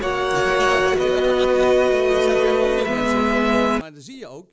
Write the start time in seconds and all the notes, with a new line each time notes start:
0.00 A#3 F#4 C#5 F#5
0.97 B3 B4 D#5
1.90 A3
2.84 G#3 B3 E5